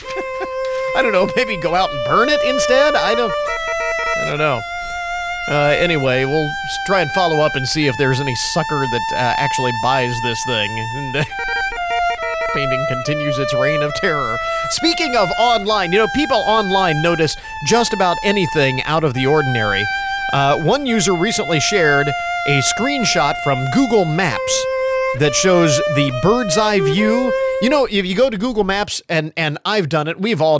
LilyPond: \new Staff \with { instrumentName = "violin" } { \time 4/4 \tempo 4 = 69 c''2 d''2 | e''4 f''2 g''4~ | g''4 a''2.~ | a''4 g''8 f''8 e''4 d''4 |
e''4 f''4 g''2 | a''2 g''2 | f''1 | c''4 d''4 dis''8. g'16 c''4 | }